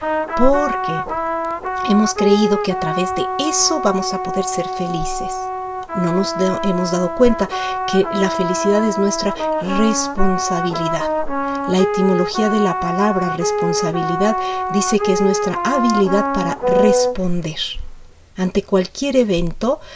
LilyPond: \new Staff \with { instrumentName = "trombone" } { \time 4/4 \tempo 4 = 112 dis'8 e'8 fis'4 e'4 fis'4 | gis'4 fis'2.~ | fis'2. e'4~ | e'2 fis'4 e'4~ |
e'4. dis'8 cis'4 fis'4 | e'8 dis'8 cis'4 gis'4 fis'4~ | fis'4 gis'4 fis'2 | gis'4 f'4 cis'4 b4 | }